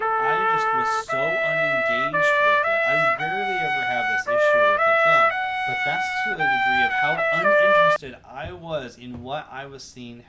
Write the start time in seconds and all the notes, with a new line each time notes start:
0.00 A4
1.08 E5
2.12 D5
2.63 E5
3.19 F#5
4.26 D5
4.78 E5
5.30 F#5
6.38 G5
6.90 F#5
7.17 E5
7.43 D5